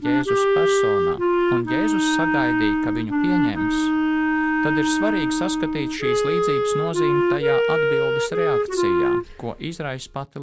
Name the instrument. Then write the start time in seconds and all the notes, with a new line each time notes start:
clarinet
0.00 D4
0.24 G4
1.16 F4
1.63 D#4
3.07 D4
3.52 D#4
5.99 G#4
6.92 F4
7.38 A#4
8.30 G#4
8.68 F#4
8.75 F4